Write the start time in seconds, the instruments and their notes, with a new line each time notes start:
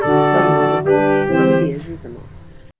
0.00 tuba D3, saxophone F#4, trumpet A4, clarinet D5
0.84 tuba G3, saxophone D4, trumpet G4, clarinet B4
1.28 tuba E3, saxophone C4, clarinet C5